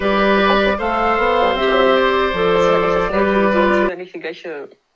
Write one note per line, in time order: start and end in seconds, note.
0.00 0.78 G3
0.00 0.76 G4
0.00 0.77 B4
0.00 0.79 D5
0.77 1.18 A3
0.77 1.56 A4
0.77 3.11 C5
0.77 1.57 F5
1.18 1.54 B3
1.54 2.32 C4
1.54 2.33 G4
1.54 1.96 E5
1.96 3.89 D5
2.33 3.11 F3
2.33 3.11 A4
3.11 3.89 G3
3.11 3.52 G4
3.11 3.89 B4
3.52 3.89 F4